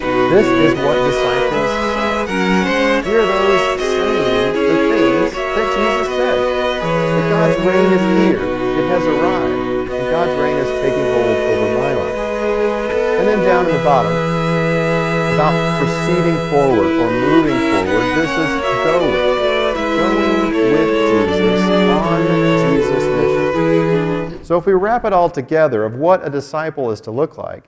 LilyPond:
<<
  \new Staff \with { instrumentName = "violin" } { \time 4/4 \tempo 4 = 79 b'8 cis''8 dis''4 e''4 fis''4 | e''4 dis''4 cis''4 e''4 | dis''4 cis''2 b'4~ | b'4 dis''2.~ |
dis''2 e''2~ | e''2 b'4 e''8 fis''8~ | fis''8 e''8 d''4 e''4 cis''4 | d''4 cis''4 b'2 | }
  \new Staff \with { instrumentName = "violin" } { \time 4/4 fis'4 b'2 ais'8 c''8 | cis''4 gis'2 cis''4 | b'2 ais'4 fis'4~ | fis'4 b'2.~ |
b'1~ | b'2. ais'8 b'8 | cis''4 b'2 a'4~ | a'8 gis'8 a'2 gis'4 | }
  \new Staff \with { instrumentName = "viola" } { \time 4/4 dis'8 e'8 fis'4 gis'4 cis'4 | fis'2 e'4 fis'4~ | fis'4 gis'4 fis'8 e'8 dis'4~ | dis'4 fis'2. |
gis'4 a'8 fis'8 gis'2~ | gis'2 e'8 fis'8 e'8 dis'8 | cis'8 fis'4. e'2 | d'4 e'4 fis'4 e'8 d'8 | }
  \new Staff \with { instrumentName = "cello" } { \time 4/4 b,4 b8 ais8 gis4 fis8 gis8 | ais4 c'4 cis'8 b8 ais4 | b4 e4 fis4 b,4~ | b,4 b4 a2 |
gis4 b4 e2~ | e2 e'8 dis'8 cis'8 b8 | ais4 b8 a8 gis4 a8 gis8 | fis4 e4 d4 e4 | }
>>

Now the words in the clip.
This is what disciples say. We are those saying the things that Jesus said that God's reign is here, it has arrived, and God's reign is taking hold over my life. And then down in the bottom, about proceeding forward or moving forward, this is going. Going with Jesus on Jesus' mission. So if we wrap it all together of what a disciple is to look like,